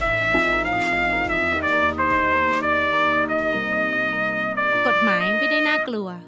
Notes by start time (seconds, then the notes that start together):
0.00 E5
0.64 F5
1.28 E5
1.61 D5
1.97 C5
2.61 D5
3.28 D#5
4.56 D5
5.20 D#5